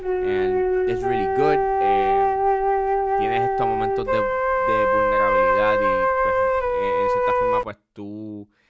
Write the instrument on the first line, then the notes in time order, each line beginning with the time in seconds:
flute
0.00 F#4
1.02 G4
4.06 C5
6.61 B4